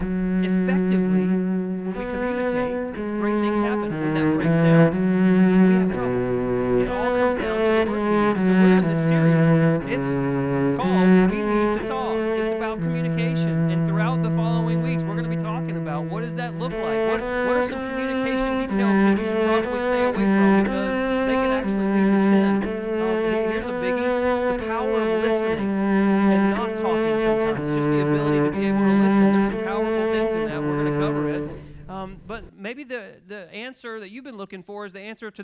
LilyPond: \new Staff \with { instrumentName = "cello" } { \time 4/4 \tempo 4 = 61 fis2 b4 gis4 | dis8 e8 fis4 b,4 b8 a8 | gis8 fis8 e4 cis4 fis8 gis8 | a4 e2.~ |
e4 a8 b8 c'4 g8 a8 | b8 g8 c'4 g4 a4 | b4 a4 g4 a4 | d4 g4 a4 d4 | }